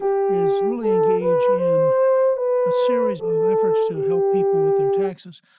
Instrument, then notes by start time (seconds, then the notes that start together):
horn
0.00 G4
0.81 A4
1.21 B4
1.58 C5
2.36 B4
3.19 A4
3.93 G4